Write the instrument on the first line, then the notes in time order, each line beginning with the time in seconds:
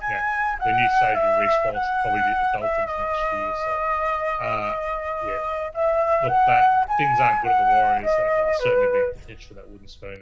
flute
0.00 G#5
0.59 F#5
1.14 E5
1.73 F#5
2.60 E5
2.86 D#5
5.74 E5
6.27 F#5
6.88 G#5
7.43 F#5
8.02 D#5
8.59 B4